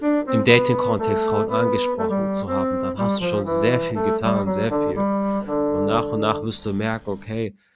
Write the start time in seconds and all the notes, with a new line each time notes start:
0.00 D4
0.26 C4
0.46 B3
0.98 A3
1.48 B3
1.97 A3
2.09 G3
2.46 C4
2.97 G3
3.19 F3
3.44 E3
3.94 A3
4.23 G3
4.44 F#3
4.69 D3
4.95 G3
5.45 D3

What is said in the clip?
im Dating-Kontext Frauen angesprochen zu haben, dann hast du schon sehr viel getan, sehr viel. Und nach und nach wirst du merken, okay,